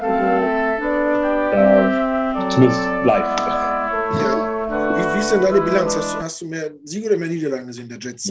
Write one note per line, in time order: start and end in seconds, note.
0.00 0.78 A3
0.00 0.76 C4
0.00 1.19 A4
0.00 0.40 F5
0.40 0.79 E5
0.76 1.55 B3
0.76 1.54 D4
0.83 1.56 D5
1.21 2.34 G4
1.55 2.33 C4
1.55 3.13 C4
1.55 2.33 E5
2.33 3.12 F#3
2.33 3.11 A4
2.33 3.88 D5
3.11 3.90 G#3
3.11 3.91 B3
3.11 4.67 E4
3.88 4.67 A3
3.88 5.46 A3
3.88 4.66 C#5
4.67 5.45 D3
4.67 5.48 F#4
4.67 6.22 B4
5.46 6.22 E3
5.46 6.22 G#3
5.46 5.84 E4
5.84 6.22 D4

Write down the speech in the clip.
Also da zumindest live. Ja. Wie, wie ist denn deine Bilanz? Hast, hast du mehr Siege oder mehr Niederlagen gesehen der Jets?